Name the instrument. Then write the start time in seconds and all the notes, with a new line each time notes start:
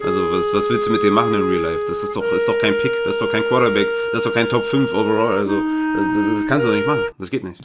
clarinet
0.00 G#4
2.18 A#4
5.45 D#4
6.55 A#4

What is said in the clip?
Also was, was willst du mit dem machen in Real Life? Das ist doch, ist doch kein Pick, das ist doch kein Quarterback, das ist doch kein Top 5 overall. Also das, das, das kannst du doch nicht machen. Das geht nicht.